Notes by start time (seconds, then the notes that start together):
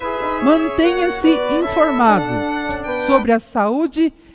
0.00 E4 G#4 B4 E5
0.21 D#4
0.39 C#4 C#5
0.81 A#3 F#4 F#5
1.21 B3 B4 D5
1.60 C#4 E4 A4 E5
2.03 D4 F#5
2.65 C#4
2.83 B3 B4 G5